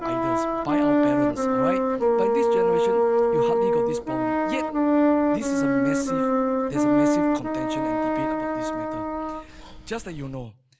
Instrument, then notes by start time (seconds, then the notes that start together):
bassoon
0.00 E4
0.66 D4
1.35 C4
1.99 A#3
4.05 D#4
4.72 D4
5.39 C#4
6.04 C4
6.72 D4
7.42 D#4